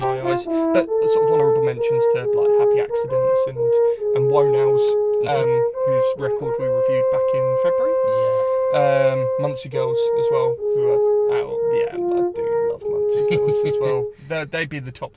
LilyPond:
\new Staff \with { instrumentName = "horn" } { \time 4/4 \tempo 4 = 136 g'8 f'8 e'4 a'2 | ais'4 gis'4. ais'8 c''4 | ais'4 gis'2. | ais'4 c''4 gis'8 ais'8 c''4~ |
c''1~ | c''2 ais'2 | gis'2 ais'4 f'4 | ais'4 gis'2. | }